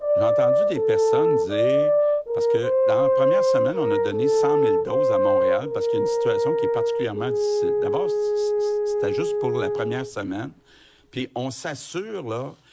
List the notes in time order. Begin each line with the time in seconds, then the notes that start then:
0.00 D5
0.74 A4
1.49 D5
2.26 A#4
2.61 C5
3.74 A#4
4.11 A4
4.86 C5
5.61 A#4
7.12 G#4